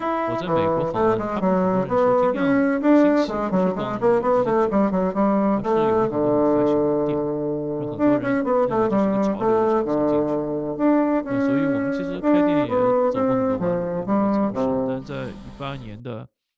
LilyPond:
\new Staff \with { instrumentName = "bassoon" } { \time 4/4 \tempo 4 = 128 e'4 e4 a8 gis8 fis4 | b4 cis'4 d'4 gis8 fis8 | gis8 ais8 b8 a8 g8 fis8 g4 | a4 d2.~ |
d4 d'8 cis'8 b8 a8 g4 | a4 d2 d'4 | cis'2 d'4 b4 | c'4 f4 g4 c4 | }